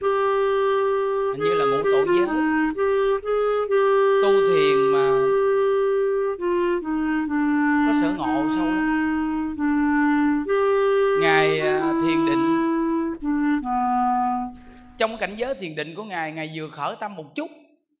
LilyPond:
\new Staff \with { instrumentName = "clarinet" } { \time 4/4 \tempo 4 = 132 g'2. gis'4 | g'8 f'8 dis'4 g'4 gis'4 | g'1~ | g'2 f'4 dis'4 |
d'2 dis'2~ | dis'4 d'2 g'4~ | g'4. fis'8 e'2~ | e'4 d'4 b2 | }